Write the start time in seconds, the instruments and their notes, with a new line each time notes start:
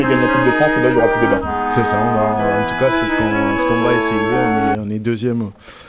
0.00 bassoon C4, clarinet D#4, oboe G#4, flute C5
0.25 bassoon C#4
0.45 bassoon D#4, flute A#4
0.96 bassoon D#3, oboe G4
1.17 clarinet C#4
1.40 bassoon G#3, clarinet B3, oboe D#4, flute G#4
2.34 bassoon E3, oboe B4, flute G#5
2.85 bassoon E4, clarinet E4
3.07 bassoon D#4
3.30 bassoon C#4, oboe C#5
3.55 bassoon B3
3.78 bassoon A3
4.28 clarinet D#4, flute F#5
4.52 clarinet C#4